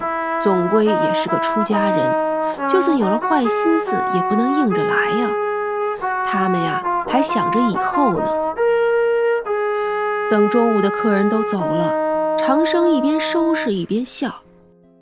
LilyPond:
\new Staff \with { instrumentName = "trombone" } { \time 4/4 \tempo 4 = 140 e'2 dis'4 e'4 | dis'2 cis'4 dis'8 fis'8 | gis'4 fis'2 gis'4~ | gis'2 fis'2 |
f'8 dis'8 f'4 fis'8 f'8 dis'4 | ais'2 gis'2~ | gis'2. dis'4~ | dis'1 | }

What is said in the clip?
总归也是个出家人，就算有了坏心思，也不能硬着来呀。他们呀，还想着以后呢。等中午的客人都走了，长生一边收拾一边笑